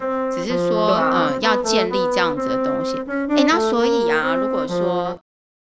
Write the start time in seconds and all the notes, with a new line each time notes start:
0.00 C4
0.48 F3
0.95 C4
1.41 B3
1.63 A3
1.89 B3
2.35 C4
3.06 C#4
3.27 D4
3.51 A3
3.75 A#3
4.21 C4
4.68 F3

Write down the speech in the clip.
只是说，啊、嗯，要建立这样子的东西。哎，那所以啊，如果说